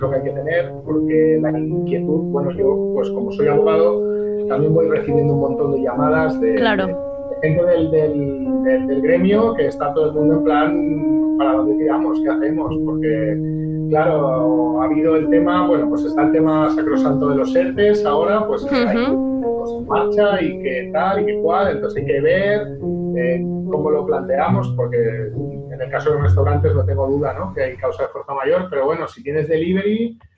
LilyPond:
\new Staff \with { instrumentName = "tuba" } { \time 4/4 \tempo 4 = 71 cis4 dis4 f4 g4 | gis2 ais4 c'4 | cis'2 c'4 cis'4 | d'4 dis'2 dis4~ |
dis4 dis'4 d'4 dis'4 | c'4 gis4 cis'8 c'8 ais8 gis8 | fis4 gis4 cis4 f4 | fis4 b,4 cis4 fis,4 | }